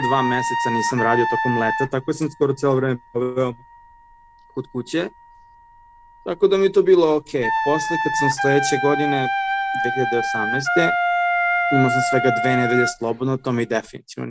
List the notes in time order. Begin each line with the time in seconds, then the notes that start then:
0.00 A#5
0.96 A5
1.88 A#5
7.41 A5
8.36 G5
10.65 F5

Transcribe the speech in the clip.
dva meseca nisam radio tokom leta, tako sam skoro celo vreme poveo kod kuće. Tako da mi to bilo ok. Posle kad sam sledeće godine, 2018. imao sam svega dve nedelje slobodno, to mi definitivno